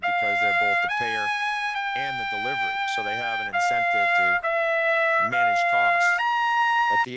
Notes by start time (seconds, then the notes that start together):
0.02 F5
0.88 G#5
1.74 G5
3.53 F5
4.42 E5
5.31 F5
6.18 A#5